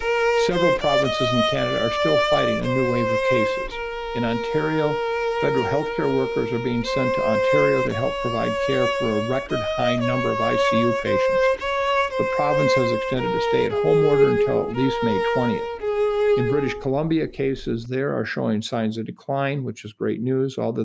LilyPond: \new Staff \with { instrumentName = "violin" } { \time 4/4 \tempo 4 = 114 ais'4 c''8 d''8 dis''4 d''4~ | d''4 c''2 ais'4~ | ais'1~ | ais'4 c''2 cis''4~ |
cis''2 dis''4 cis''4~ | cis''4 c''4 cis''4 c''4~ | c''4 ais'4 gis'2 | ais'2 gis'2 | }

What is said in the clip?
several provinces in Canada are still fighting a new wave of cases. In Ontario, federal healthcare workers are being sent to Ontario to help provide care for a record high number of ICU patients. The province has extended a stay at home order until at least May 20th. In British Columbia, cases there are showing signs of decline, which is great news, although